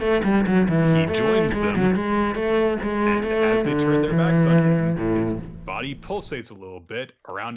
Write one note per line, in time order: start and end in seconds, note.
0.00 0.21 A3
0.23 0.45 G3
0.46 0.68 F#3
0.68 1.07 E3
1.07 1.50 A3
1.53 1.75 G#3
1.75 1.95 F#3
1.95 2.35 G#3
2.35 2.77 A3
2.82 3.23 G#3
3.23 3.65 A3
3.65 4.08 D3
4.11 4.96 E3
4.96 5.39 A2